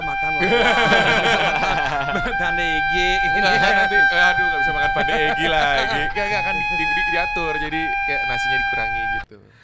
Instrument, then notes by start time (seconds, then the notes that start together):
oboe
0.00 G5
1.92 F5
2.30 G5
6.14 G#5
7.71 G5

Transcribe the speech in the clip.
makan lawar. Pandai Enggak kan nanti eh, aduh nggak bisa makan pada Egi lagi. Enggak enggak kan di, di- di- diatur jadi kayak nasinya dikurangi gitu.